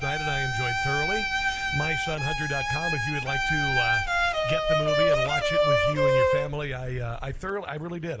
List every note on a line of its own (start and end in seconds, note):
0.00 2.16 G5
2.17 3.25 G#5
3.26 4.06 G5
4.06 4.33 F5
4.33 4.87 D#5
4.87 5.14 D5
5.14 5.27 D#5
5.28 5.41 F5
5.41 5.95 D5
5.95 6.49 C5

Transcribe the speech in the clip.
night and I enjoyed thoroughly. MySonHunter.com if you would like to uh, get the movie and watch it with you and your family. I uh, I thoroughly, I really did.